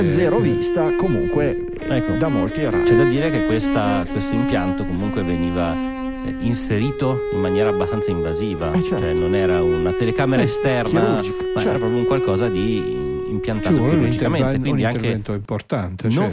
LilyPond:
\new Staff \with { instrumentName = "viola" } { \time 4/4 \tempo 4 = 133 f'1 | dis'4 cis'8 dis'8 f'4 dis'4 | cis'8 c'8 cis'2 c'4~ | c'2. gis'4~ |
gis'2. fis'4~ | fis'2. gis'4 | fis'1~ | fis'2 dis'2 | }